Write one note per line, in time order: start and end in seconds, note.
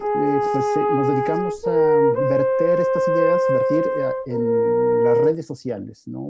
0.00 1.58 G#4
1.63 2.14 A#4
2.14 4.29 C5
4.30 5.35 A#4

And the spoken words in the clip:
pues nos dedicamos a verter estas ideas, vertir en las redes sociales, ¿no?